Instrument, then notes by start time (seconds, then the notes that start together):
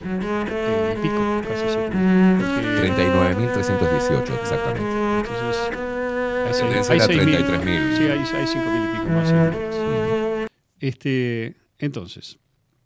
cello
0.03 F#3
0.22 G#3
0.49 A3
0.96 G#3
1.44 A3
1.93 F#3
2.40 C#4
2.63 D4
2.87 C4
3.32 B3
4.27 A#3
4.78 G#3
5.24 A#3
5.74 B3
7.14 C#4
7.65 D#4
8.10 E4
9.06 E3
9.53 A3